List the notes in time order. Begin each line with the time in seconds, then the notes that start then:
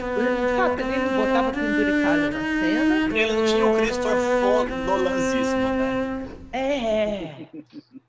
0.00 B3
0.79 C4
1.54 D4
2.32 D#4
3.10 A3
3.89 B3
4.69 C4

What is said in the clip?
sabe, ele não botava penduricalho na cena. Ele não tinha o Christopher Nolanzismo, né? É.